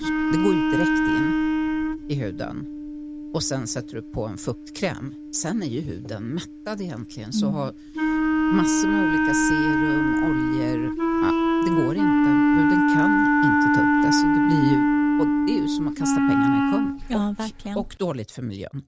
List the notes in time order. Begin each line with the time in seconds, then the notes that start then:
0.00 D#4
1.94 D4
7.95 D#4
10.95 E4
11.94 D4
15.95 C#4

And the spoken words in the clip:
det går ju direkt in i huden och sen sätter du på en fuktkräm. Sen är ju huden mättad egentligen, så mm. har massor med olika serum, oljor, ja, det går inte. Huden kan inte ta upp det, så det blir ju, och det är ju som att kasta pengarna i sjön. Ja, och, verkligen. och dåligt för miljön.